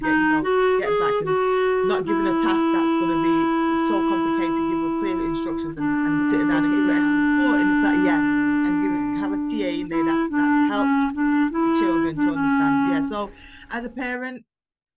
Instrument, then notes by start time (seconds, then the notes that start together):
clarinet
0.01 D#4
0.41 F#4
0.82 G#4
1.23 F#4
2.04 E4
5.77 D4
9.89 E4
10.29 D4
10.70 C#4
11.13 D4
11.50 E4
12.13 D4
12.31 C#4